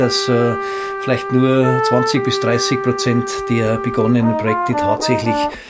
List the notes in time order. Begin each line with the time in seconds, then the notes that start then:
0.00 G4
1.62 A4
2.14 G4
4.22 D#4
4.46 F4
4.72 D4
5.00 D#4
5.24 D4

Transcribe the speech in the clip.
dass äh, vielleicht nur 20 bis 30 Prozent der begonnenen Projekte tatsächlich